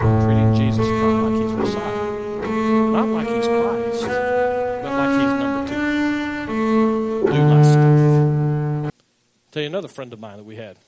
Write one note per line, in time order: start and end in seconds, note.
0.01 0.78 A2
0.78 1.59 A3
1.63 2.44 G#3
2.45 3.22 A3
3.22 4.03 A#3
4.07 4.86 B3
4.86 5.67 C#4
5.68 6.48 D4
6.48 7.29 A3
7.30 8.90 D3